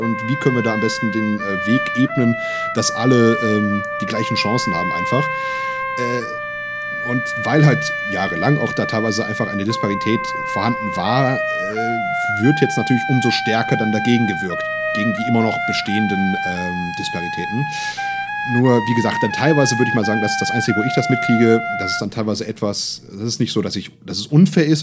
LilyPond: \new Staff \with { instrumentName = "trumpet" } { \time 4/4 \tempo 4 = 87 c''2 d''4 e''4 | d''2 c''2~ | c''4 d''2.~ | d''2 c''2 |
dis''4 f''4 g''2~ | g''4 dis''4 f''4 g''4 | gis''2 g''8 gis''8 ais''4 | gis''4 g''4 f''2 | }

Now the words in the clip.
und wie können wir da am besten den äh, Weg ebnen, dass alle ähm, die gleichen Chancen haben einfach. Äh, und weil halt jahrelang auch da teilweise einfach eine Disparität vorhanden war, äh, wird jetzt natürlich umso stärker dann dagegen gewirkt, gegen die immer noch bestehenden ähm, Disparitäten. Nur, wie gesagt, dann teilweise würde ich mal sagen, das ist das Einzige, wo ich das mitkriege. Das ist dann teilweise etwas, das ist nicht so, dass ich, dass es unfair ist